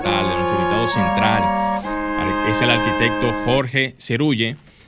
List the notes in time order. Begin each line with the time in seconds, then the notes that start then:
0.00 F3 F4 C#5 G#5
0.90 G3 A#3 A#5
1.81 G#3 D#4 C5 G#5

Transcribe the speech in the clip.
tarde, a nuestro invitado central. Es el arquitecto Jorge Cerulle,